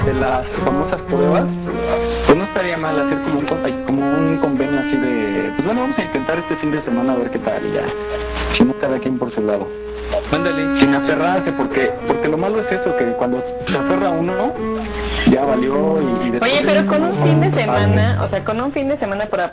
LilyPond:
\new Staff \with { instrumentName = "double bass" } { \time 4/4 \tempo 4 = 105 gis4 fis4 f4 ais4 | dis'4 cis'4 c'4 cis'4 | d'2 dis'2 | c'4 gis2.~ |
gis2 cis'2~ | cis'8 b8 ais4 b2 | cis'4 b8 a8 gis4 a8 g8 | fis4 g4 d4 g,4 | }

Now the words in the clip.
de las famosas pruebas. Pues no estaría mal hacer como un como un convenio así de, pues bueno, vamos a intentar este fin de semana a ver qué tal y ya. Si no cada quien por su lado. Mándale. Sin aferrarse, porque porque lo malo es eso, que cuando se aferra uno, ya valió y, y después Oye, pero con un fin de semana, o sea, con un fin de semana para